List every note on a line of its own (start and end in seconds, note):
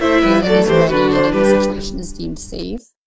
0.00 0.22 A3
0.00 0.43 E4
0.00 0.21 C5
0.00 0.42 E5
0.21 0.43 G3
0.21 0.43 B4
0.42 0.65 F#3
0.42 0.90 A3
0.42 0.67 A4
0.42 0.64 D5
0.67 0.89 E3
0.67 0.88 G4
0.67 0.89 C5
0.88 1.32 D3
0.88 1.78 D4
0.88 1.31 F#4
0.88 1.11 B4
1.11 1.32 C5
1.31 1.76 G3
1.31 1.75 G4
1.31 1.75 B4